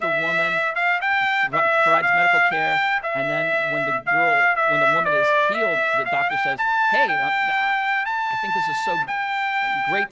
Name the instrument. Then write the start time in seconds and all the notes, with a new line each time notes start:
trumpet
0.00 E5
0.75 F5
1.01 G5
1.51 E5
2.02 F5
2.51 G5
3.02 E5
4.06 F5
4.56 E5
5.04 D5
5.54 E5
6.05 F5
6.29 G5
6.58 A5
7.08 G5
8.05 A5
9.07 G5